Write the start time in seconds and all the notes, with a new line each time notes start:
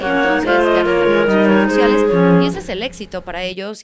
0.00 A#3 C#4 C#5 F#5
0.24 D#4
0.44 A3 F4 C5 F5
0.63 D#5
0.84 A#3 A#4 C#5
1.06 G#3
1.26 G3 D#4 D#5
1.46 C#5
1.67 G#3 G#4 C5
2.07 F3 C#4 C#5